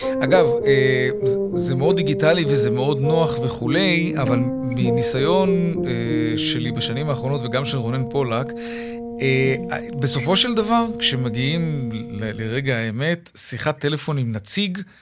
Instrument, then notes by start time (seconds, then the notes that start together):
tuba
0.01 C4
0.33 A#3
0.60 G#3
1.20 G3
1.52 F3
1.82 G3
2.42 G#3
3.02 A#3
3.61 D#3
4.23 C4
4.85 A#3
5.17 G#3
5.44 G3
5.75 F3
6.05 D#3
6.64 A#3